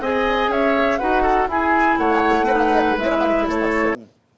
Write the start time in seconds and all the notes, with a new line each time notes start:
0.00 C4 G#4 D#5 G#5
0.48 C#4 C#5 E5
0.97 D#4 F#4 B4 F#5
1.22 A4
1.47 E4 G#4 G#5
1.98 A3 C#5 F#5
2.46 D#4 B4
2.97 G#3 E4 E5
3.47 A3 A4 C#5